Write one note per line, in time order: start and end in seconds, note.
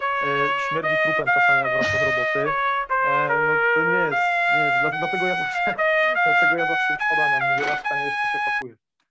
0.00 0.82 C#5
0.82 1.23 D#5
1.26 1.63 F5
1.63 2.45 D#5
2.45 2.86 C#5
2.89 3.29 C5
3.29 4.10 A#4
4.10 4.92 F5
4.92 5.53 F#5
5.54 5.74 F5
5.77 6.15 D#5
6.15 6.56 F5
6.57 6.98 F#5
6.99 7.40 G#5
7.40 7.59 F5
7.59 7.80 F#5
7.83 8.62 G#5